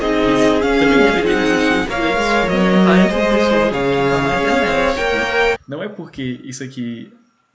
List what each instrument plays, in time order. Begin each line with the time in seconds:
0.00 cello C4, viola D#4, violin G#4 D#5
0.60 viola C#4, cello C#4, violin F5
1.22 cello C4, viola D#4, violin F#5
1.88 cello A#3, viola A#4, violin C#5 F5
2.16 cello G#3
2.48 cello F#3, violin D#5
3.09 cello G#3, viola G#4, violin C5
3.71 cello C#3, violin C#5 F5
4.34 cello C#4
4.65 cello C4
4.96 cello A#3, viola A#4, violin G5